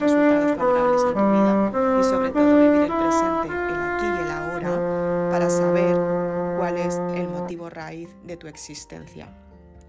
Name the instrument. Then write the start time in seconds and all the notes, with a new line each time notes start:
bassoon
0.00 D4
0.58 B3
1.14 G3
1.72 C4
2.34 D4
2.88 E4
3.48 F4
4.62 F3